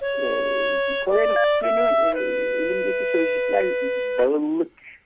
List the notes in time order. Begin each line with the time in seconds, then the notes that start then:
0.00 C#5
1.08 D5
1.61 E5
2.13 B4